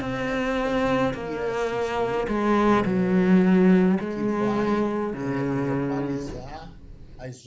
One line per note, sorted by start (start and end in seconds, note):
0.00 1.13 C4
1.14 2.27 A#3
2.27 2.84 G#3
2.85 3.98 F#3
4.00 5.13 G#3
5.13 6.26 C#3